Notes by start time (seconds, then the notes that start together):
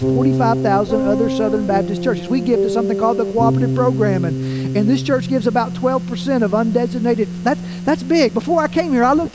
0.00 C3
0.88 C4
1.69 F3
2.52 G3
3.38 C3
5.07 F3